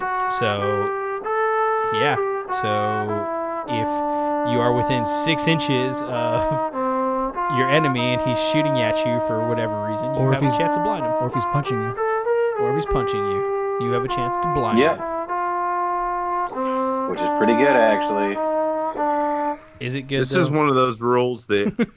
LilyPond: \new Staff \with { instrumentName = "trombone" } { \time 4/4 \tempo 4 = 98 fis'4 g'4 a'4. g'8 | fis'4 e'4 d'2~ | d'2 dis'4 c'4 | f'4 dis'2.~ |
dis'4 d'4 dis'8 f'8 g'8 a'8 | ais'8 gis'8 g'2 f'4~ | f'8 e'8 f'2 c'4 | d'2 dis'4 d'4 | }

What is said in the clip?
So, yeah. So, if you are within 6 inches of your enemy and he's shooting at you for whatever reason, you Or if have a he's- chance to blind him. Or if he's punching you. Or if he's punching you, you have a chance to blind Yeah. him. Which is pretty good, actually. Is it good? This is one of those rules that